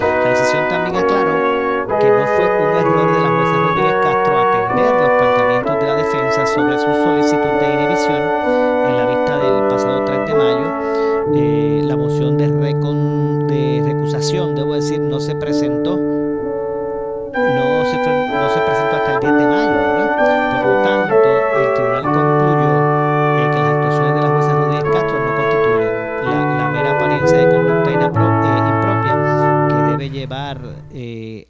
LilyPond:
<<
  \new Staff \with { instrumentName = "trumpet" } { \time 4/4 \tempo 4 = 64 b'4 cis''4 dis''4 cis''4~ | cis''4 d''4 e''4 fis''4~ | fis''2 e''2 | fis''1~ |
fis''2~ fis''8 g''4.~ | g''8 fis''4 g''8 fis''8 e''4 d''8~ | d''2~ d''8 cis''4 b'8~ | b'2 a'2 | }
  \new Staff \with { instrumentName = "horn" } { \time 4/4 fis'2 b'2 | ais'4 b'4 a'2~ | a'4 b'2 a'4~ | a'1~ |
a'2~ a'8 b'4 a'8~ | a'4. d''8 b'8 cis''4 a'8~ | a'1~ | a'8 gis'16 fis'16 gis'4 e'4 fis'4 | }
  \new Staff \with { instrumentName = "trombone" } { \time 4/4 dis'4 cis'4 gis'2 | fis'2 e'4 d'4~ | d'2. cis'4 | d'1~ |
d'2.~ d'8 e'8~ | e'8 d'2 a'8 g'8 fis'8~ | fis'2~ fis'8 e'4. | fis'8 d'8 b8 e'16 d'16 cis'4 d'4 | }
  \new Staff \with { instrumentName = "tuba" } { \time 4/4 b4 ais4 gis8 fis8 e4 | fis4 b4 cis'4 d'4 | cis'4 b4 g4 a4 | d1~ |
d8 d'4 cis'4 b4 cis'8~ | cis'8 d'8 cis'8 b8 g8 a4 d8~ | d2~ d8 a4. | d4 e4 a,4 d4 | }
>>